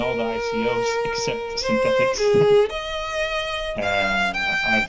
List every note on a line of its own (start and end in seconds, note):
0.00 1.62 A#4
1.62 2.16 C5
2.18 2.69 G#4
2.69 3.77 D#5
3.82 4.33 F5
4.33 4.86 G5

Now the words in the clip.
all the ICOs except synthetics. Uh, I've